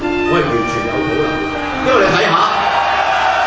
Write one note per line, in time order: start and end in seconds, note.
0.00 0.43 D4
0.00 0.43 F4
0.00 0.24 F5
0.00 0.43 A5
0.24 0.45 D#5
0.43 0.88 A#3
0.43 1.71 A#4
0.43 0.87 D5
0.43 2.13 G5
0.87 1.52 D#4
0.87 1.90 D#5
1.52 1.70 D4
1.70 1.92 C4
1.70 2.14 D#4
1.90 2.14 A#3
1.90 2.11 D5